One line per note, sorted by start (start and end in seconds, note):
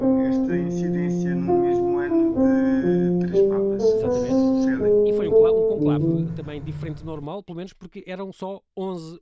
0.00 0.48 C4
0.48 1.46 F3
1.47 2.08 F4
2.08 2.33 E4
2.35 2.81 C4
2.81 3.31 F3
3.32 3.79 G3
3.79 4.03 A3
4.04 4.28 B3
4.28 4.77 C4
4.79 5.28 G#3
5.29 5.77 A3
5.77 5.99 D3
5.99 6.24 E3